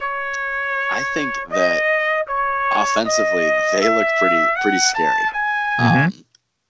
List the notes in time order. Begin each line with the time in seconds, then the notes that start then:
0.00 C#5
1.50 D#5
2.27 C#5
3.05 D#5
3.80 E5
4.56 F#5
4.94 A5
5.33 G#5